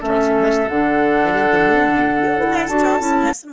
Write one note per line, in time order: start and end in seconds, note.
0.00 0.67 A3
0.00 0.67 C#4
0.00 3.33 A4
0.00 0.68 E5
0.68 2.68 D3
0.68 2.37 D4
0.68 2.67 F#5
2.37 2.68 E4
2.67 3.00 D4
2.67 3.00 F#4
2.67 3.33 A5
3.00 3.33 C#4
3.00 3.33 E4